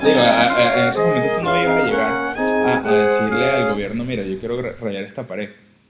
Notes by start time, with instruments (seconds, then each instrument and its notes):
0.00 tuba C4, trombone D#4, horn D#5, trumpet G#5
0.47 tuba C#4, trombone F4, horn C#5, trumpet F5
0.74 trombone F#4
0.92 tuba G#3, trombone G#4, horn C5, trumpet D#5
1.20 horn A#4
1.42 tuba C#4, trombone F4, horn G#4, trumpet F5
1.65 tuba C4, trombone D#4
1.88 tuba A#3, trombone C#4, horn A#4, trumpet F#5
2.34 tuba C4, trombone D#4, horn G#4, trumpet G#5
2.83 tuba G#3, trombone G#4, horn C5, trumpet F#5
3.30 tuba C#4, horn C#5, trumpet F5